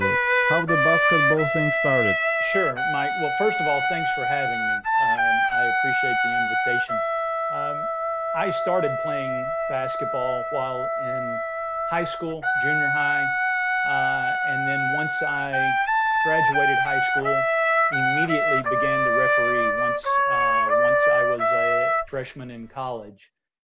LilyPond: \new Staff \with { instrumentName = "trumpet" } { \time 4/4 \tempo 4 = 87 b'4 d''4 e''2 | fis''2. a''8 g''8 | fis''2 e''2~ | e''1~ |
e''2 fis''2~ | fis''2~ fis''8 g''8 a''4 | g''8 fis''8 e''4 fis''8 e''8 d''4~ | d''4 cis''4 d''4 e''4 | }